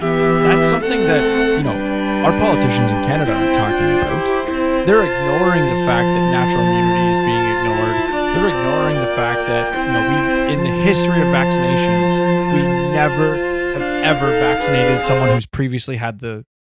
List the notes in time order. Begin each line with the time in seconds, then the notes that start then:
0.00 E3 B3 G4 E5
0.80 A3 C4 A4 F#5
1.62 G3 D4 B4 G5
3.24 C4 E4 C5
3.66 D4 F4
4.07 E4 G4
4.45 C4 E4
4.87 F4 A5
5.67 F3
7.31 F4
7.70 E4
8.11 D4 D5
8.53 C4
8.92 A#3 G5
9.72 C4 E4 C5
10.54 F3 F4 A5
12.98 F4
13.78 D4 F5
14.19 D#4 A4
14.59 D4 G#4 B4
15.01 C4 C5